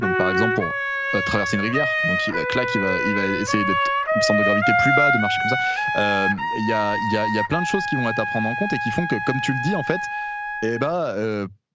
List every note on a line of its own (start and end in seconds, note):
0.01 0.59 F#4
0.59 1.73 C#5
1.73 2.31 D#5
2.32 3.47 B4
3.47 4.04 C#5
4.06 4.61 D#5
4.61 5.18 F5
5.18 5.76 F#5
5.76 6.33 G#5
6.37 7.49 A#5
7.49 10.95 G#5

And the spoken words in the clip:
Donc par exemple pour traverser une rivière, donc clac, il va, il va essayer d'être centre de gravité plus bas, de marcher comme ça. Il y, a, y, a, plein de choses qui vont être à prendre en compte et qui font que, comme tu le dis, en fait, eh ben,